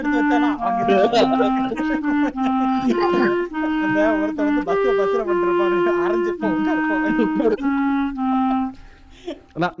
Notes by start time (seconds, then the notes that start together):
0.00 D4
0.57 A#3
1.13 C4
1.72 D#4
2.00 D4
2.33 C4
2.89 F4
3.50 D#4
4.34 D4
4.65 G4
5.24 F4
6.37 D#4
7.58 C#4
8.13 C4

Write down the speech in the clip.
எடுத்து வச்சானா? அவங்க அந்த ஒருத்த வந்து பஸ்ல பிரச்சனை பண்ணிட்டு இருப்பானு அரைஞ்சு போ உட்காரு போ. நான்